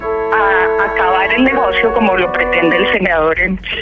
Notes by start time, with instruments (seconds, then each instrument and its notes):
0.00 tuba A3, trombone E4, horn A4, trumpet C#5
1.48 tuba A#3, trombone F#4, horn C#5
2.21 tuba B3, horn B4, trumpet D5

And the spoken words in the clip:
acabar el negocio como lo pretende el senador en-